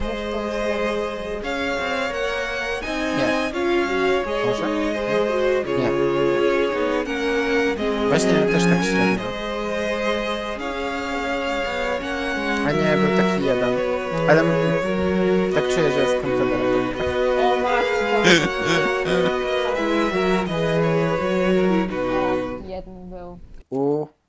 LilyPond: <<
  \new Staff \with { instrumentName = "violin" } { \time 4/4 \tempo 4 = 85 dis''2 f''4 fis''4 | gis''4 f''4 dis''2 | cis''2 fis''4 dis''4 | gis''4 dis''2 f''4~ |
f''4 fis''4 e''4 dis''8 cis''8~ | cis''2 dis''4 b'4 | dis''4 f''4 fis''4 dis''4 | e''4 dis''8 cis''4. b'4 | }
  \new Staff \with { instrumentName = "violin" } { \time 4/4 c''2 cis''2 | dis''4 cis''2 c''4 | gis'2 ais'4 gis'4~ | gis'8 ais'8 c''2 cis''4~ |
cis''2 ais'4 b'4~ | b'4 ais'4 b'4 fis'4 | b'2 cis''4 b'4~ | b'8 ais'8 b'4. ais'8 fis'4 | }
  \new Staff \with { instrumentName = "viola" } { \time 4/4 gis'2. ais'4 | dis'4 f'8 fis'8 gis'8 dis'8 gis'8 fis'8 | f'4. dis'8 cis'4 c'4 | cis'4 gis'2.~ |
gis'4 cis'4 fis'2 | gis'4 fis'2 dis'4 | fis'4 gis'4 fis'2 | e'8 fis'8 gis'4 fis'8. e'16 dis'4 | }
  \new Staff \with { instrumentName = "cello" } { \time 4/4 gis2 cis'8 c'8 ais4 | c'4 cis'4 gis2 | cis4 cis'8 b8 ais4 gis8 fis8 | f8 fis8 gis2 cis'4~ |
cis'8 b8 ais8 gis8 fis4 b4 | e4 fis4 b4 b,4 | b4 ais8 gis8 ais4 b8 ais8 | gis8 fis8 e4 fis4 b,4 | }
>>